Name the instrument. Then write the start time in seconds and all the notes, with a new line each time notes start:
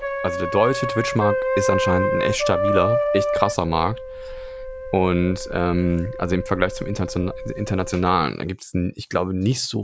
flute
0.00 C#5
1.19 C5
2.38 D5
3.55 C5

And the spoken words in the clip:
Also der deutsche Twitch-Markt ist anscheinend ein echt stabiler, echt krasser Markt. Und ähm, also im Vergleich zum Internation Internationalen, da gibt es, ich glaube, nicht so